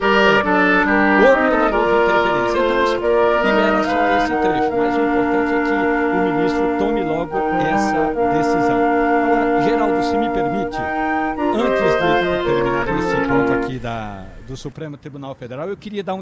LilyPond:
<<
  \new Staff \with { instrumentName = "flute" } { \time 4/4 \tempo 4 = 140 d''2 ais'4 dis''4 | d''2 c''4 d''4 | dis''4 f''4 fis''4 f''4~ | f''1~ |
f''4 g''2 f''4~ | f''1~ | f''4 g''4. ais''8 dis''4 | f''8 dis''8 cis''4 c''8 ais'4. | }
  \new Staff \with { instrumentName = "oboe" } { \time 4/4 ais'4 a'4 g'4. a'8 | ais'2 c''4 ais'4~ | ais'4 b'4 ais'2~ | ais'1~ |
ais'1~ | ais'1~ | ais'2. c''4~ | c''4. ais'8 a'4 f'4 | }
  \new Staff \with { instrumentName = "clarinet" } { \time 4/4 g'4 d'2 dis'4 | f'1 | dis'2. d'4~ | d'1~ |
d'4 dis'2 d'4~ | d'1~ | d'4 dis'4. f'8 g'4 | f'2 dis'8 cis'4. | }
  \new Staff \with { instrumentName = "bassoon" } { \time 4/4 g4 fis4 g4 c'4 | ais2 a4 ais4 | g4 gis4 dis4 ais4~ | ais1~ |
ais4 dis8 f8 g8 dis8 ais4~ | ais1~ | ais4 dis'4. d'8 c'8 ais8 | a8 f8 ais4 f4 ais,4 | }
>>